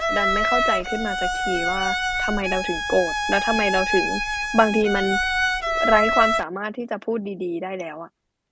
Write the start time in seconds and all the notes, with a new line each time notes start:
0.00 E5
0.84 F#5
2.43 G#5
4.85 F#5
5.61 E5